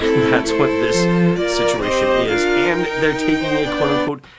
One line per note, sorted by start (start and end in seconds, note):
0.00 0.91 A3
0.00 0.43 C4
0.00 0.44 E4
0.00 0.46 A4
0.43 0.88 E4
0.43 1.38 A4
0.43 1.35 C5
0.91 1.36 F3
0.91 1.82 F4
1.35 1.79 A#3
1.35 1.80 A#4
1.35 1.81 D5
1.79 2.24 C4
1.79 2.28 G4
1.79 2.25 C5
1.79 2.27 D#5
2.27 2.71 D4
2.27 2.73 F4
2.27 3.40 A#4
2.27 2.71 F5
2.71 3.61 D#4
2.71 3.63 D#4
2.71 4.07 G5
3.40 3.63 C5
3.63 4.09 B3
3.63 4.09 D4
3.63 4.09 D5